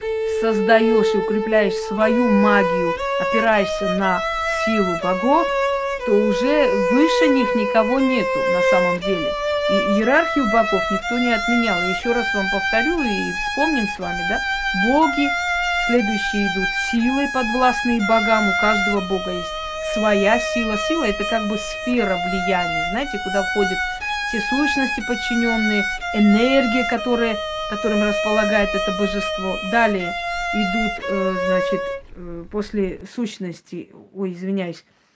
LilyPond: \new Staff \with { instrumentName = "violin" } { \time 4/4 \tempo 4 = 60 a'2 b'4 cis''8 dis''8 | e''4 cis''4 b'2 | c''4 d''4 e''4 f''4 | g''4 gis''4 g''4 f''4 |
g''4 gis''4 f''4 dis''4~ | dis''2 f''4 fis''4 | gis''4 fis''4 f''4 dis''4~ | dis''2 f''4 cis''4 | }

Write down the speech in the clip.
создаешь и укрепляешь свою магию, опираешься на силу богов, то уже выше них никого нету на самом деле. И иерархию богов никто не отменял. И еще раз вам повторю и вспомним с вами, да, боги следующие идут силой подвластные богам. У каждого бога есть своя сила. Сила это как бы сфера влияния, знаете, куда входят все сущности подчиненные, энергия, которая которым располагает это божество. Далее идут, э, значит, э, после сущности, ой, извиняюсь,